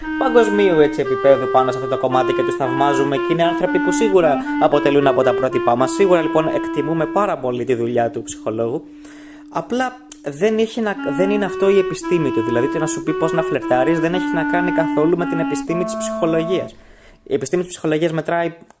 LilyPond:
\new Staff \with { instrumentName = "clarinet" } { \time 4/4 \tempo 4 = 115 dis'2 g'2 | f'4 e'4 f'8 e'8 d'4 | c'8 d'8 e'8 fis'8 g'8 f'8 e'4~ | e'2 d'2~ |
d'1~ | d'4 cis'4 fis'4 e'4~ | e'4 fis'4 e'4 d'4~ | d'4 cis'4 a2 | }